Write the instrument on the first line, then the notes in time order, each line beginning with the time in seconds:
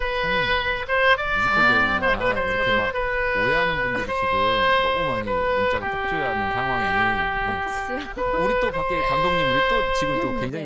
oboe
0.00 B4
0.88 C5
1.17 D5
2.01 C5
2.20 B4
2.35 C5
2.93 B4
4.07 C5
5.26 B4
5.81 G4
8.16 B4
8.72 C5